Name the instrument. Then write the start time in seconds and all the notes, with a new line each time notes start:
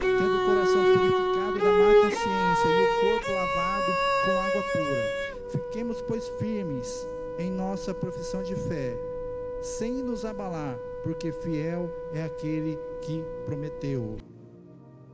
violin
0.01 F#4
1.58 G#4
2.14 A#4
3.22 C#5
5.32 B4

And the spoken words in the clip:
tendo o coração purificado da má consciência e o corpo lavado com água pura. Fiquemos, pois, firmes em nossa profissão de fé, sem nos abalar, porque fiel é aquele que prometeu.